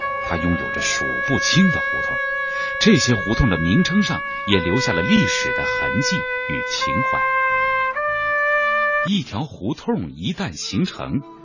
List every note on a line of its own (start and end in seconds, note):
0.00 4.51 C#5
4.51 6.77 B4
6.80 7.93 C5
7.94 9.07 D5